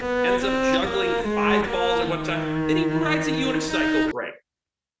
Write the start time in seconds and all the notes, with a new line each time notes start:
0.00 B3
0.41 C4
0.84 A#3
1.23 G#3
1.65 A#3
2.06 D#3
3.68 D#4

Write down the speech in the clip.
ends up juggling five balls at one time. Then he rides a unicycle, Greg.